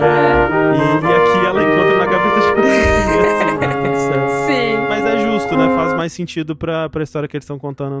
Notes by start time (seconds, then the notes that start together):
0.00 A#3 D4 F4 A#4
0.48 D#3 D#4 G4
0.78 A4 C5
1.01 A#3 F4 A#4 D5
1.54 D#3 G4 D#5
1.80 G3
2.05 A#3 F4 D5
2.29 G#3
2.53 G3 D#4 D#5
3.06 G#3 G#4 C5
3.56 C#3 C#4 F5
4.98 C#4
5.53 C4